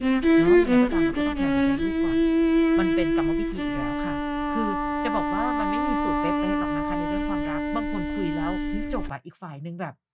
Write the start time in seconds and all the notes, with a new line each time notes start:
0.00 C4
0.22 E4
0.45 F4
0.66 B3
0.91 E4
1.14 D4
1.36 C#4
1.78 E4
3.56 D4